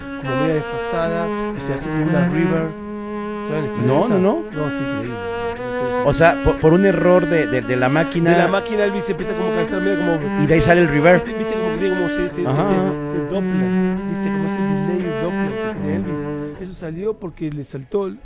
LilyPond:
\new Staff \with { instrumentName = "cello" } { \time 4/4 \tempo 4 = 116 cis'8 c'8 ais4 gis4 cis8 dis8 | f8 fis8 gis2.~ | gis8. cis'4 ais4 b4 cis'16~ | cis'8. d'2 cis'4 ais16~ |
ais4.~ ais16 a4 d'4 g16~ | g16 a8 ais4 a4 d'4 d16~ | d4.~ d16 fis4~ fis16 g4~ | g4 a8 g8 a8 g,8 d4 | }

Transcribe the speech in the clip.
como media desfasada y se hace como una river. ¿Saben la historia No, esa? no, no. No, es increíble, boludo. Esa historia es o sea, por, por un error de, de- de la máquina. de la máquina Elvis empieza como a cantar medio como Y de ahí sale el reverb. ¿Viste, viste como que tiene como ese, ese, ese- ese Doppler viste como ese delay Doppler que tiene Elvis eso salió porque le saltó